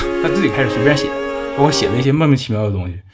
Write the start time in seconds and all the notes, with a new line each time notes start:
0.00 C#4 F4 G#4 C#5
0.51 C4 D#4
1.03 A#3 C#4
1.54 G4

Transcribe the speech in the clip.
他自己开始随便写，包括写了一些莫名其妙的东西，